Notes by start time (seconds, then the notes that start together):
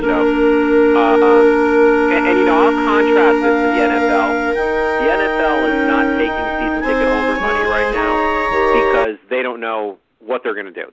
0.00 A#3 D4 A#4
3.41 F5
4.54 D#4 G5
5.65 C#4
6.25 D#4
6.80 C4 C5 G#5
7.36 G#3 G#4 C#5
7.65 C5
7.93 D#4 C#5 A#5
8.49 D#3 G4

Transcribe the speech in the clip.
So, um, and, and you know, I'll contrast this to the NFL. The NFL is not taking season ticket holder money right now because they don't know what they're going to do.